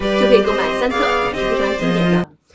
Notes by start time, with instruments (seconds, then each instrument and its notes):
0.00 cello G3, clarinet G4, viola B4, violin D5
0.43 cello C4, viola C5, violin D#5
0.90 cello B3, clarinet G#4, viola D5, violin F5
1.32 cello C4, clarinet G4, viola C5, violin D#5
1.58 violin D5
1.79 cello F3, clarinet G#4, violin D#5
2.03 clarinet F4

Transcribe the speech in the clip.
就可以购买三册，也还是非常经典的。